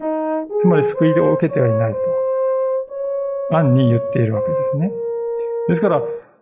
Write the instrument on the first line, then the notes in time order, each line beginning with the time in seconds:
horn
0.00 D#4
0.49 G#4
0.93 C5
1.47 C#5
1.91 C5
2.88 C#5
4.31 C5
4.79 A#4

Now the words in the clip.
つまり救いを受けてはいないと。暗に言っているわけですね。ですから、